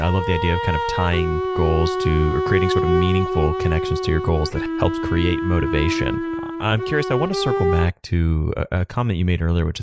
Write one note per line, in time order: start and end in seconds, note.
0.00 1.11 A#4
1.11 4.51 F#4
4.53 6.77 E4
6.77 7.30 F#4
7.30 7.87 G4